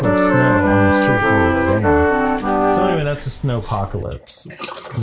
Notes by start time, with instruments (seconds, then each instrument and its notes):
0.00 bassoon F#3, clarinet D4, oboe A4, flute D5
0.29 flute C5
0.59 bassoon G3, flute B4
0.66 oboe G4
1.20 bassoon C3, clarinet E4, flute A4
1.52 flute B4
1.65 flute C5
1.80 bassoon D3, clarinet D4, oboe F#4, flute A4
2.10 clarinet C4
2.39 bassoon G2, clarinet B3, oboe D4, flute G4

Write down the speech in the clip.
of snow on the street. I was like, damn. So anyway, that's a snowpocalypse